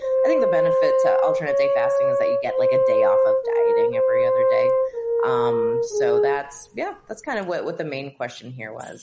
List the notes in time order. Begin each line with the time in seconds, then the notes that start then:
0.00 C5
1.45 C#5
2.45 C5
3.43 A#4
3.92 C5
4.93 A#4
5.90 G#4